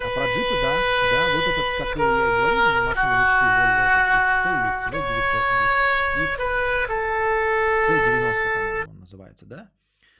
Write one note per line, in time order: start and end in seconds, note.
0.00 1.95 B4
1.98 2.95 A#4
2.95 4.92 F#4
4.92 6.38 C#5
6.38 6.87 B4
6.89 8.85 A4